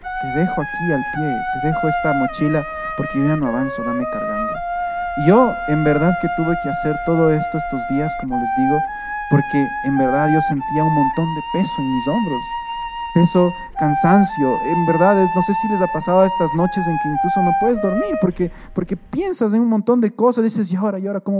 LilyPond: \new Staff \with { instrumentName = "flute" } { \time 4/4 \tempo 4 = 105 fis''4 gis''4 fis''4 f''4 | dis''2 cis''4 dis''4 | f''1~ | f''2~ f''8 g''4 gis''8~ |
gis''4. g''4 a''4 ais''8~ | ais''1 | g''4 a''2. | ais''4 gis''4 g''4 dis''4 | }